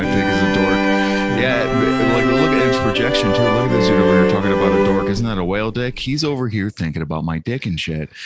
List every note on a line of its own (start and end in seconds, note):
0.00 1.46 G3
0.00 1.45 D4
0.00 1.49 B4
0.00 1.48 G5
1.45 2.21 C3
1.45 2.91 C4
1.45 3.70 G4
1.45 2.94 E5
2.22 2.96 C4
2.94 3.68 B3
2.94 5.14 D4
2.94 3.68 D5
3.68 4.39 F#3
3.68 4.42 A4
3.68 4.40 C5
4.39 5.12 G3
4.39 5.15 G4
4.39 5.13 B4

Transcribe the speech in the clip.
I think is a dork. Yeah, but like look at his projection too. Look at this dude over here talking about a dork. Isn't that a whale dick? He's over here thinking about my dick and shit.